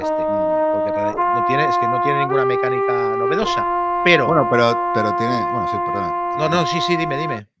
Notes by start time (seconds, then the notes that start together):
0.00 D#4
1.16 F4
2.28 G4
3.43 F4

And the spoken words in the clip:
este. Mm. Porque no tiene, es que no tiene ninguna mecánica novedosa. Pero. Bueno, pero, pero tiene. Bueno, sí, perdona. No, no, sí, sí, dime, dime.